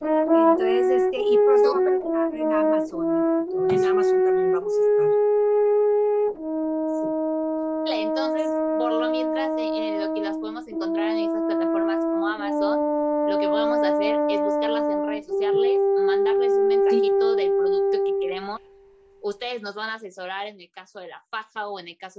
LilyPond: \new Staff \with { instrumentName = "horn" } { \time 4/4 \tempo 4 = 104 dis'8 e'8 fis'4 gis'4 fis'8 e'8 | dis'4 e'4 fis'2 | gis'2. dis'4~ | dis'1~ |
dis'2~ dis'8 e'4.~ | e'4. d'2~ d'8~ | d'2~ d'8 g'4.~ | g'1 | }